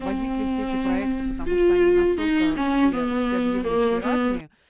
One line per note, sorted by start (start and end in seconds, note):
0.00 1.45 C4
1.46 2.18 F4
2.18 2.54 D#4
2.56 2.92 C#4
2.92 3.64 B3
3.64 4.01 A#3
4.02 4.39 B3